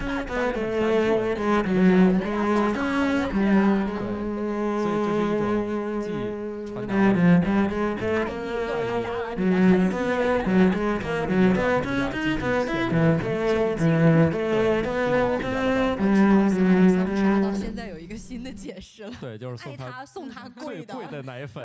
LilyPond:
\new Staff \with { instrumentName = "cello" } { \time 4/4 \tempo 4 = 109 cis'8 b8 a4. gis8 fis4 | gis4 cis'4 g4 gis4~ | gis1~ | gis8 g8 f8 g8 gis8 a8 ais4~ |
ais4 fis4 b4 fis8 gis8 | ais8 fis8 b8 cis'8 dis'8 b8 e'8 e8 | a4 e4 a4 b4 | c'4 g4 fis4 g4 | }